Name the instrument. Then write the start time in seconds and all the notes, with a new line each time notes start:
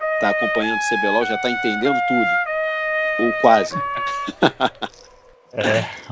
trumpet
0.00 D#5
0.61 G#5
1.21 F#5
1.84 F5
2.46 D#5
3.71 C#5